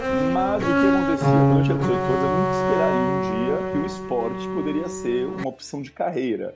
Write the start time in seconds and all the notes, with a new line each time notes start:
0.00 C4
0.62 C#4
1.21 C#3
1.82 F#3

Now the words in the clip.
Mas o que acontecia? Quando eu tinha 18 anos, eu nunca esperaria um dia que o esporte poderia ser uma opção de carreira.